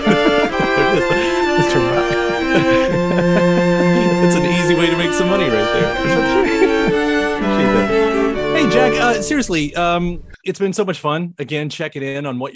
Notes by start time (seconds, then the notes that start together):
0.00 D4 A4 D5 F5
0.47 E4 G4 C5 G5
0.97 F4 A5
1.24 E4
1.44 D4 D5
1.70 C4
1.92 A#3 G5
2.37 C4 E4 C5
2.86 F3 F4 A5
4.55 F4
4.77 E4
5.01 D4 D5
5.27 C4
5.48 A#3 G5
5.93 C4 E4 C5
6.22 A#4
6.43 C#4 A4 A5
6.67 G5
6.90 D4 F#5
7.40 G3 B4 E5
7.87 A3 C#4 A4
8.12 G4
8.32 D3 F#4 D5
8.39 A3